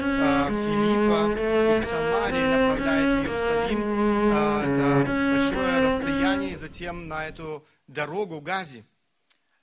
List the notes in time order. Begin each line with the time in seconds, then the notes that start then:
0.00 C#4
0.48 G#3
1.36 A3
1.83 A#3
2.30 C4
2.78 C#4
3.26 A#3
3.69 G#3
4.61 C#3
5.06 C#4
5.54 C4
6.01 C#4